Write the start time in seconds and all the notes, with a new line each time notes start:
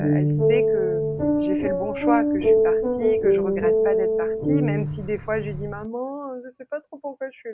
0.00 D3
0.38 A3
1.19 D4
1.62 C#4
2.00 D4
2.43 A3
2.82 B3
3.00 A3
3.23 G3
3.60 A3
4.42 D3